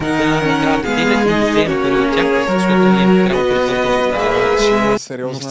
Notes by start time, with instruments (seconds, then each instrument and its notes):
0.00 cello D#3, viola D#4, violin A#4 F#5
0.42 viola C#4
0.82 cello G#3, viola B3, violin G#4 F5
1.25 viola D#4, violin D#5
1.65 cello A#3, viola C#4, violin F#4 C#5
2.10 violin G#4
2.46 cello F#3, viola F#4, violin A#4
3.32 cello B3, violin B4 D#5
4.13 cello A#3, viola G#4, violin E5
4.57 cello G#3